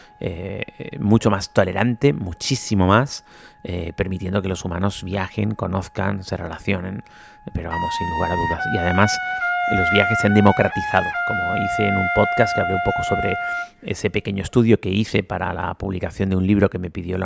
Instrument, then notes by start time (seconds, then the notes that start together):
trumpet
0.00 G#5
7.70 A#5
8.58 F#5
9.41 F5
10.27 F#5
10.70 G#5
11.13 F5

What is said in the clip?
eh, mucho más tolerante, muchísimo más, eh, permitiendo que los humanos viajen, conozcan, se relacionen. Pero vamos, sin lugar a dudas. Y además los viajes se han democratizado, como hice en un podcast que hablé un poco sobre ese pequeño estudio que hice para la publicación de un libro que me pidió la